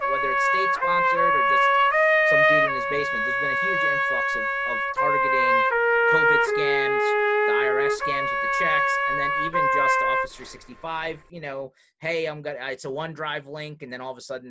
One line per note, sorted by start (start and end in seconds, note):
0.00 0.76 C#5
0.81 1.16 C5
1.16 1.91 C#5
1.91 2.67 D#5
2.67 4.95 C#5
4.96 5.71 C5
5.71 6.47 A#4
6.47 7.99 G#4
8.00 9.51 C#5
9.53 10.29 C5